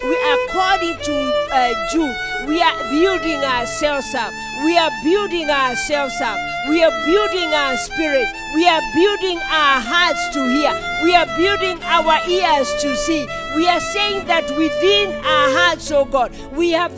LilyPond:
\new Staff \with { instrumentName = "violin" } { \time 4/4 \tempo 4 = 122 b'4 e''4 d''4 e''4 | fis''4 e''2. | a''2. g''4 | f''2 e''4 f''4 |
g''4 a''2 g''4 | f''4 e''4 f''4 e''4 | f''8 e''8 d''2 e''4~ | e''4 d''2 c''4 | }